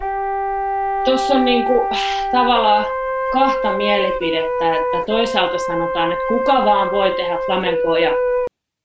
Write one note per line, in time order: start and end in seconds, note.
0.00 2.52 G4
2.53 4.20 C5
4.20 5.05 B4
5.09 7.62 C5
7.63 8.47 B4